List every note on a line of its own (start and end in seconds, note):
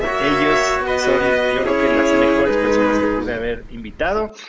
0.00 0.79 A#3
0.00 1.64 F#4
0.00 0.85 C#5
0.00 0.81 E5
0.79 1.60 B3
0.86 1.65 B4
0.86 1.66 D#5
1.64 2.46 C#4
1.64 2.44 E4
1.64 3.27 G#4
1.64 2.45 C#5
2.44 3.30 G#3
2.44 3.25 D#4
2.44 3.26 B4